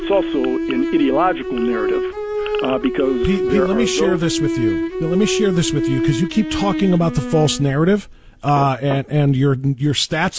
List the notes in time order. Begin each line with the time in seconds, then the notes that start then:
0.00 E4
1.41 F#4
2.12 G#4
2.81 F#4
4.20 E4
4.90 F#4
5.62 E4
6.30 D#4
6.99 B3